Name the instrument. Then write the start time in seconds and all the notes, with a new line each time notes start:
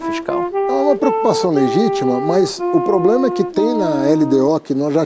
saxophone
0.00 E4
0.25 F4
0.50 G4
0.98 A4
1.51 G4
2.54 F4
3.51 D#4